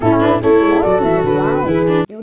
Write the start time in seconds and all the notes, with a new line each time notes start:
0.00 A2 C#4 E4 A4
0.20 D4 B4
0.41 A3 E4 A4 C#5
0.60 G#3
0.81 F#3 F#4 D5
1.01 E3 E5
1.23 D3 B4
1.65 E3 E4 G#4
1.87 D4